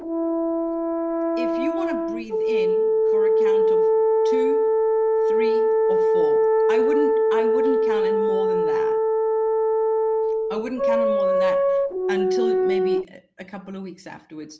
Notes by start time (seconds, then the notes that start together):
0.00 E4
2.29 A4
10.76 C#5
11.91 F#4